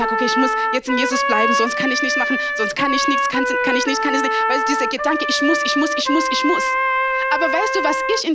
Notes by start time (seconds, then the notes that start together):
0.00 A4
0.87 B4
1.10 C#5
1.65 D5
2.77 C#5
3.33 B4
3.86 A4
4.98 D5
6.05 C5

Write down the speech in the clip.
Tag, okay, ich muss jetzt in Jesus bleiben, sonst kann ich nichts machen, sonst kann ich nichts, kann, kann ich nicht, kann ich nicht. Weißt du, dieser Gedanke, ich muss, ich muss, ich muss, ich muss. Aber weißt du, was ich in